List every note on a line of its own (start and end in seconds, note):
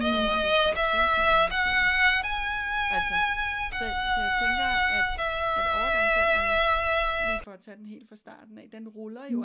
0.00 0.74 D#5
0.75 1.49 E5
1.50 2.23 F#5
2.23 3.71 G#5
3.71 5.18 F#5
5.18 7.40 E5